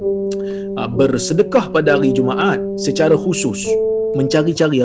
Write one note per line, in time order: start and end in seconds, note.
0.00 0.91 G3
0.93 1.83 F#3
1.83 3.64 G3
3.64 4.55 A3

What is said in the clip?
uh, bersedekah pada hari Jumaat secara khusus mencari-cari.